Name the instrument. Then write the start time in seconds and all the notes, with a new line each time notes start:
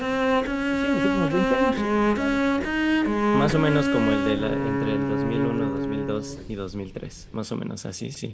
cello
0.00 C4
0.46 C#4
1.31 C4
1.76 G#3
2.16 C#4
2.64 D#4
3.05 G#3
3.52 C#4
4.38 C#3